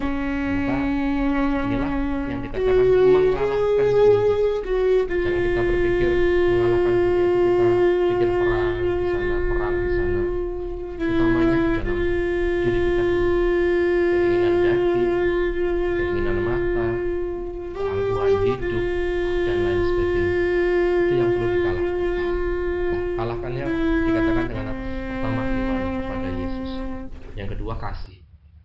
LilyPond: \new Staff \with { instrumentName = "viola" } { \time 4/4 \tempo 4 = 71 cis'2. fis'4 | gis'4. fis'8 f'2~ | f'1~ | f'4 e'4 f'2~ |
f'1~ | f'4 g'4 f'2~ | f'1 | e'4 c'2. | }